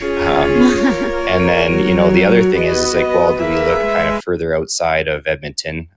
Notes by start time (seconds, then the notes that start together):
0.00 C#4 F4 G#4 C#5
0.82 A#3 A#4
1.69 F#3 F#4
2.54 B3 B4 D#5
3.38 A#3 G#4 E5
3.81 G#3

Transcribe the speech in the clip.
Um, and then, you know, the other thing is, is like, well, do we look kind of further outside of Edmonton?